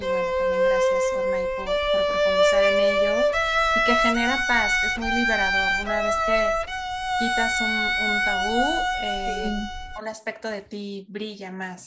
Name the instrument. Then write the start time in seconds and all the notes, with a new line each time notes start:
violin
0.01 C5
1.66 D5
3.33 E5
4.14 F#5
5.01 G5
5.86 E5
6.66 F#5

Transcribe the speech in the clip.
Y bueno, también gracias, Ornay, por, por profundizar en ello y que genera paz, que es muy liberador. Una vez que quitas un, un tabú, eh, un aspecto de ti brilla más.